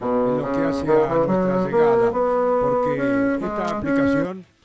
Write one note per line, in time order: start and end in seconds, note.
0.00 0.41 B2
0.41 0.84 C#3
0.86 1.07 D#3
1.08 1.26 E3
1.26 1.69 F#3
1.71 2.12 A#3
2.12 2.96 B3
2.96 3.38 C#4
3.41 3.82 G#3
3.82 4.25 C#4